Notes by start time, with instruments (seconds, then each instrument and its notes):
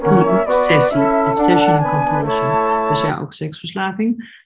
0.00 bassoon A#3, trombone C#4, saxophone C#5, flute F#5
0.25 flute E5
0.45 bassoon B3, trombone F#4, saxophone B4, flute D5
0.90 bassoon C#4, trombone E4, saxophone A4, flute E5
1.36 trombone D4, bassoon D4, flute F#5
1.79 bassoon B3, saxophone B4, flute G#5
2.21 bassoon A3, trombone E4, saxophone C#5
2.27 flute A5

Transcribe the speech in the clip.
En die Mhm. obsessie, obsession en compulsion. Dus ja, ook seksverslaving.